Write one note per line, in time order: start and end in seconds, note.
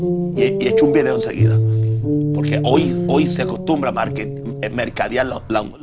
0.00 0.34 F3
0.35 0.68 G3
0.68 1.35 A3
1.38 2.02 A2
2.02 2.70 D3
2.72 3.38 F3
3.38 4.04 F#3
4.04 4.72 C#3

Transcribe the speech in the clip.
Y, hecho un video enseguida. Porque hoy, hoy se acostumbra a eh, mercadear la,